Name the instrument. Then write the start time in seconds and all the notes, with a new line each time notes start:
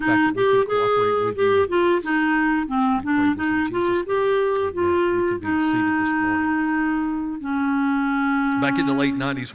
clarinet
0.00 D#4
0.34 G4
0.66 G#4
1.35 G4
1.68 F4
2.02 D#4
2.67 C4
3.03 D4
3.35 D#4
3.70 F4
4.06 G4
4.73 F4
5.40 D#4
7.40 C#4